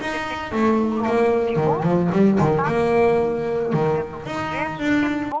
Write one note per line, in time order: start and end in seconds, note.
0.00 0.51 D#4
0.51 1.05 A3
1.06 1.56 A#3
1.56 1.82 D#3
1.82 2.09 F3
2.12 2.39 G3
2.39 2.66 D#3
2.66 3.73 A#3
3.73 4.25 D#3
4.25 4.79 D#4
4.79 5.32 D4